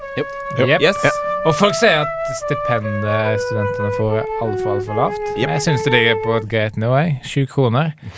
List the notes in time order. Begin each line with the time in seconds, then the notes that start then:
0.00 C#5
0.81 D5
1.59 E5
2.40 D5
2.82 C#5
3.23 B4
4.08 A4
4.42 F#4
4.86 G#4
5.65 A4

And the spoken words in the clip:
Jo. Yep. Yes. Og folk sier at stipendet studentene får er altfor, altfor lavt. Yep. Jeg syns det ligger på et greit nivå. Sju kroner.